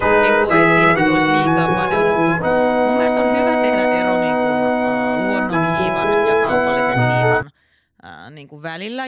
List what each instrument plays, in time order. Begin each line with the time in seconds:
0.00 tuba G#3, trombone D#4, horn G#4, trumpet B4
0.27 horn A#4
0.45 tuba E3, trombone G#4, horn B4, trumpet E5
0.96 tuba D#3, trombone F#4, trumpet F#5
1.43 tuba E3, trumpet G#5
1.69 tuba F#3
1.91 tuba G#3, trombone E4
2.14 tuba E3
2.41 tuba B3, trombone D#4, trumpet F#5
5.50 tuba E3, trombone E4, trumpet G#5
5.77 tuba F#3
6.03 tuba G#3
6.22 tuba A3
6.48 tuba B3, trumpet F#5
6.94 tuba B2, trombone D#4
7.20 horn A4